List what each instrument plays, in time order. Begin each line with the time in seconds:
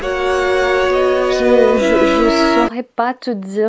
0.00 cello A#3, viola F#4, violin C#5 F#5
0.87 cello B3, violin D#5
1.35 violin B4
1.76 cello C#4, viola E4, violin E5
2.24 violin A#4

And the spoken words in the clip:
Je, je, saurais pas te dire.